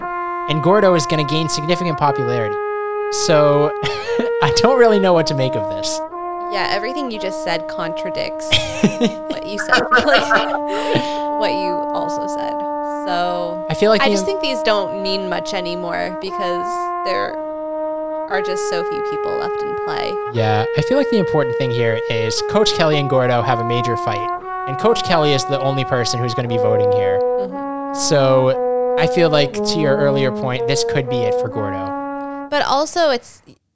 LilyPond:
\new Staff \with { instrumentName = "trombone" } { \time 4/4 \tempo 4 = 59 f'2 gis'2 | ais'4 dis'4 f'4 dis'4~ | dis'2 d'2~ | d'4 dis'2. |
f'4 dis'4 gis'2 | ais'2 gis'8 fis'8 f'4 | fis'2 b4 cis'4 | b4 gis4 ais8 b8 cis'4 | }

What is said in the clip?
and Gordo is going to gain significant popularity. So I don't really know what to make of this. Yeah, everything you just said contradicts what you said, like what you also said. So I feel like I just im- think these don't mean much anymore because there are just so few people left in play. Yeah, I feel like the important thing here is Coach Kelly and Gordo have a major fight, and Coach Kelly is the only person who's going to be voting here. Mm-hmm. So I feel like, to your earlier point, this could be it for Gordo. But also, it's